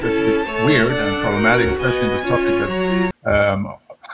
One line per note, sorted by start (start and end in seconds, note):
0.00 0.45 C#4
0.00 0.44 E4
0.00 0.45 A4
0.00 0.89 A5
0.45 0.87 A3
0.45 1.35 A4
0.45 0.88 C#5
0.87 1.32 D4
0.87 1.31 D5
0.87 1.78 F#5
1.31 1.54 D#4
1.31 2.23 F#4
1.31 1.76 A#4
1.54 1.76 C#4
1.77 2.22 B3
1.77 2.24 D#5
1.77 2.67 G#5
2.22 2.66 C#4
2.22 2.66 F4
2.22 3.11 C#5
2.66 3.11 F#3
2.66 2.88 F#4
2.66 3.11 A#5
2.89 3.11 F4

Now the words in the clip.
that's a bit weird and problematic, especially in this topic that um,